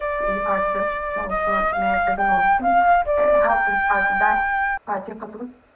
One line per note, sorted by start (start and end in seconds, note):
0.00 1.29 D5
1.29 1.72 D#5
1.72 2.16 F5
2.17 2.60 G5
2.61 3.05 F5
3.05 3.48 D5
3.48 4.77 G5